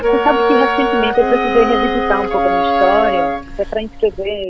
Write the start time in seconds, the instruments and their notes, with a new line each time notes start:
0.00 bassoon A#3, clarinet A#4, oboe C#5, flute F#5
1.13 bassoon C4, clarinet G#4, oboe D#5
2.28 bassoon C#4, oboe C#5, flute F5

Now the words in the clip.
Você sabe que recentemente eu precisei revisitar um pouco a minha história, até para inscrever